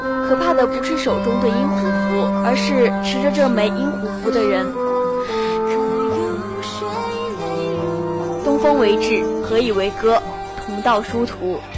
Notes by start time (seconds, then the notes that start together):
0.00 C4
1.06 G3
4.21 C4
4.72 B3
5.26 A3
6.31 G#3
7.36 E3
8.41 A3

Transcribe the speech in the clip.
可怕的不是手中的阴虎符，而是持着这枚阴虎符的人。东风为志，何以为歌？同道殊途。